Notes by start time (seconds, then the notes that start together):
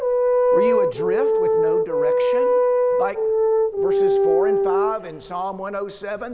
0.00 B4
0.95 A4
1.88 B4
3.14 A4
3.72 G4